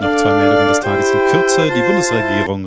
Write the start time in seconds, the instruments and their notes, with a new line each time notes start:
0.00 bassoon D4, horn A4, violin D5, clarinet F5
0.82 bassoon E4, horn G4, violin C5, clarinet G5
1.68 bassoon F4, horn F4, clarinet A5
2.07 horn E4